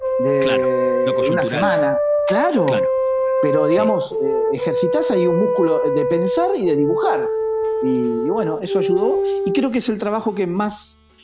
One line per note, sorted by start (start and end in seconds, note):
0.00 1.53 C5
1.53 2.55 D5
2.55 4.07 C5
4.10 4.57 A4
4.57 6.61 B4
6.63 8.66 A4
8.66 9.67 G4